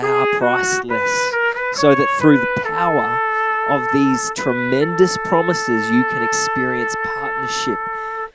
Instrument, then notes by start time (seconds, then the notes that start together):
trumpet
0.02 G#4
0.41 F#4
0.89 B4
1.31 A#4
1.54 B4
1.76 C#5
2.20 B4
2.64 A4
4.37 B4
4.81 A4